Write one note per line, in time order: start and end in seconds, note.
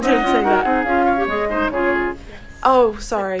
0.00 0.21 C4
0.00 0.21 D#4
0.00 0.44 D#5
0.00 0.83 F#5
0.21 0.42 C#4
0.21 0.42 F4
0.42 0.64 D#4
0.42 0.63 F#4
0.42 0.63 A#4
0.63 0.84 C4
0.63 0.84 D#4
0.63 1.05 G#4
0.83 1.26 C#4
0.83 1.17 F4
0.83 1.25 F5
1.05 1.48 C#5
1.17 1.28 G4
1.26 1.69 G#3
1.26 1.49 G#4
1.26 1.69 D#5
1.49 1.71 D#4
1.49 1.71 C5
1.69 2.12 C#3
1.69 2.14 F4
1.69 2.15 G#4
1.69 2.12 C#5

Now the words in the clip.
Don't say that. Um, I work for the APS. Oh, So sorry.